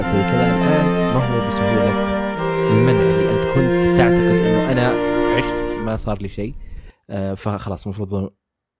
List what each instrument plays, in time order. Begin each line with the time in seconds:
0.00 cello F3, viola C4, violin A4 F5
0.60 violin D#5
1.18 cello G3, viola A#3, violin A#4 D5
2.35 cello E3, viola G4, violin C5
3.53 cello F3, viola F4
4.11 violin A4
4.42 viola D#4
4.69 cello A#2, viola D4, violin F4 A#4